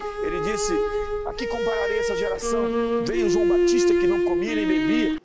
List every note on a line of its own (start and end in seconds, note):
0.00 1.38 G#4
1.38 2.41 A#4
2.41 3.10 A#3
3.13 4.47 F4
4.47 5.16 D#4